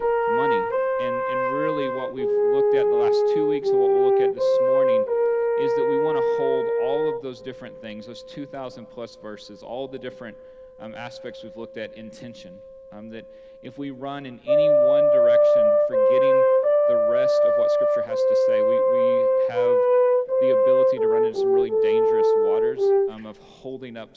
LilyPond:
\new Staff \with { instrumentName = "horn" } { \time 4/4 \tempo 4 = 83 ais'4 c''2 gis'4~ | gis'4 g'4 c''4 ais'4~ | ais'2 c''2~ | c''1~ |
c''1 | d''2 c''4 d''4~ | d''4 c''2 b'4 | c''4 a'8 g'8 a'4. g'8 | }